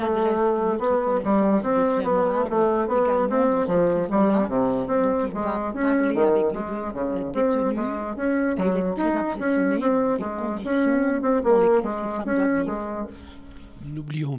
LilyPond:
\new Staff \with { instrumentName = "bassoon" } { \time 4/4 \tempo 4 = 147 a2 b4 g4 | c'4 b4 a4 b4 | c'4 f4 g4 c4 | c'4 gis4 cis'4 dis4 |
gis4 cis4 c'4 gis4 | cis'4 fis4 dis'4 cis'4 | c'4 gis4 cis'4. c'8 | ais4 gis4 cis'4 gis4 | }